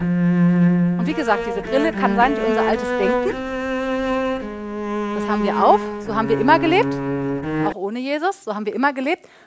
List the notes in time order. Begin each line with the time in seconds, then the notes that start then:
0.00 F3
1.09 A#3
1.65 A3
1.93 G3
2.23 A3
2.73 B3
3.32 C4
4.40 G#3
6.07 C#3
7.43 D#3